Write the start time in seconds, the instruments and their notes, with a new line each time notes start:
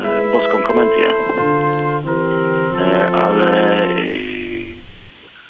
0.00 tuba G#3, trombone E4, horn B4, trumpet E5
0.68 tuba A3, horn A4, trumpet C5
1.36 tuba D3, trombone F4
2.02 tuba E3, trombone C4, horn G4, trumpet A#4
2.71 tuba F3, horn F4, trumpet A4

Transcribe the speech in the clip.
boską komedię. Ale y,